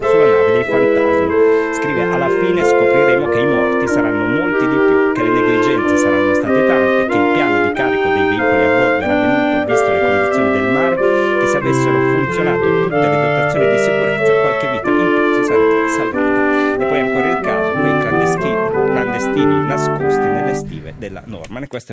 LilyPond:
<<
  \new Staff \with { instrumentName = "trumpet" } { \time 4/4 \tempo 4 = 93 e''2 c''2 | f''4 d''4 ais'2 | c''4 d''4 dis''4 f''4 | g''4 f''4 g''4 f''4 |
e''4 d''4 c''2 | f''4 e''2 d''4 | c''4 d''4 e''4 d''4~ | d''8 c''8 b'4 a'4 g'4 | }
  \new Staff \with { instrumentName = "horn" } { \time 4/4 c''4 b'4 a'4. ais'8 | c''4 ais'2 g'4 | a'4 b'4 c''4 ais'8 gis'8 | g'4 c''4 d''2~ |
d''8 c''4 b'8 g'4 a'4 | d''2 cis''4 a'4~ | a'4 g'2 a'8 fis'8 | g'8 a'4 g'4 fis'8 d'4 | }
  \new Staff \with { instrumentName = "clarinet" } { \time 4/4 a'4 e'2 f'4~ | f'2. g'4 | f'2 g'4 f'4 | dis'2 d'4 g'4~ |
g'4 f'4 e'4 f'8 g'8 | a'4 ais'4 a'4 f'4 | e'4 d'4 c'8 b8 a8 c'8 | b8 a8 b16 c'16 b16 c'16 d'8 a8 b4 | }
  \new Staff \with { instrumentName = "tuba" } { \time 4/4 a4 gis4 a4 f8 g8 | a4 ais8 c'8 d'4 dis'4~ | dis'4 d'4 c'4 d'4 | dis'4 a4 b4 a8 b8 |
c'4 g4 c4 f8 e8 | d4 g4 a4 d'4 | a4 b4 c'4 fis8 d8 | e8 fis8 g4 d4 g4 | }
>>